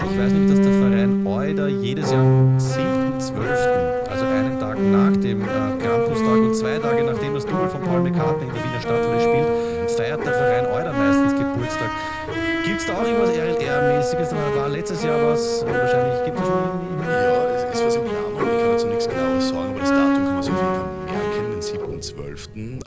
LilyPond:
\new Staff \with { instrumentName = "double bass" } { \time 4/4 \tempo 4 = 88 g2. c4 | c'4 b4 c'4 g4 | c'8 ais8 a4 ais8 gis8 fis8 f8 | dis8 dis'8 ais2 b4 |
cis'4 dis'4 e'4 ais4 | b4 gis4 ais4 b4 | fis4 b4 ais8 gis8 ais4 | c'4 cis'4 fis4 gis4 | }